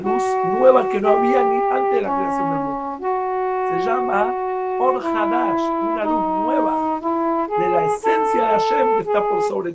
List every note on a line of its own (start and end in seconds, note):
0.02 1.01 F#4
1.01 2.01 G4
2.01 2.99 C#4
2.99 4.99 F#4
4.99 5.99 E4
6.00 7.00 D#4
7.00 7.47 E4
7.47 7.97 G#4
8.02 9.02 A4
9.03 9.50 G#4